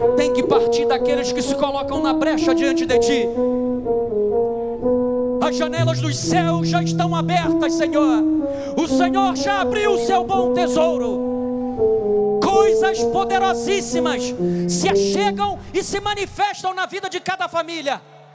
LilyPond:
\new Staff \with { instrumentName = "tuba" } { \time 4/4 \tempo 4 = 125 b4 ais4 b4 cis'4 | dis'4 e'4 ais4 b4 | ais8 gis8 ais4 b2 | b,4 e2~ e8 e'8~ |
e'8 dis'4 cis'4 c'4 cis'8 | b8 ais4 b2~ b8~ | b8 a8 gis4 a4 ais4~ | ais4 b4 f4 g4 | }